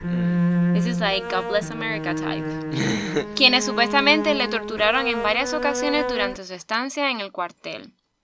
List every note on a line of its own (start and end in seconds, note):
0.02 1.08 F3
1.08 1.61 A#3
1.61 3.18 D#3
3.18 4.77 G#3
4.79 5.29 A#3
5.29 6.35 B3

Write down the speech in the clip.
Mm. This is like God bless America type. quienes supuestamente le torturaron en varias ocasiones durante su estancia en el cuartel.